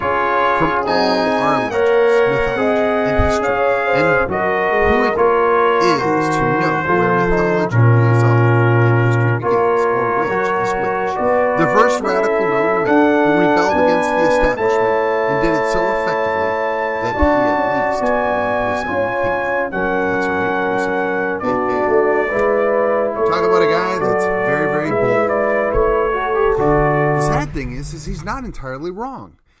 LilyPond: <<
  \new Staff \with { instrumentName = "trumpet" } { \time 4/4 \tempo 4 = 70 cis''4 gis''4 fis''2 | f''4 dis''4 cis''4 c''4~ | c''4 ais'2 cis''4~ | cis''4 d''4 e''4 fis''4 |
gis''4 a''2.~ | a''4 gis''2 fis''4~ | fis''4 d''2 cis''4 | d''4 e''8 d''8 cis''4 d''4 | }
  \new Staff \with { instrumentName = "horn" } { \time 4/4 gis'2 cis''4 dis''4 | cis''8 c''8 ais'2. | a'4 f'2 ais'4~ | ais'4 b'4 a'2 |
b'4 cis''2. | d''2 cis''4 ais'4~ | ais'4 fis'4 b'4 a'4~ | a'4 b'4. a'4. | }
  \new Staff \with { instrumentName = "trombone" } { \time 4/4 f'4 dis'4 ais'4 gis'4~ | gis'4 fis'4 f'4 fis'4 | f'8 dis'8 cis'2 f'4 | fis'2 e'4 d'4~ |
d'4 e'2. | fis'2 f'4 cis'4~ | cis'4 d'4 e'2 | fis'4 e'4. fis'16 g'16 fis'4 | }
  \new Staff \with { instrumentName = "tuba" } { \time 4/4 cis'4 c'4 ais4 c'4 | cis'4 fis8 gis8 ais4 dis4 | f4 ais,2 ais4 | fis4 b4 cis'4 d'4 |
b4 a2. | d'8 cis'8 b4 cis'4 fis4~ | fis4 b8 a8 gis4 a4 | fis4 gis4 a4 d4 | }
>>